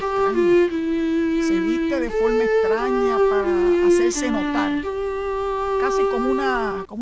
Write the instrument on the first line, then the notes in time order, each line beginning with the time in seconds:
viola
0.00 G4
0.34 F4
0.69 E4
2.09 A4
2.78 G4
3.43 F4
4.14 D4
4.83 G4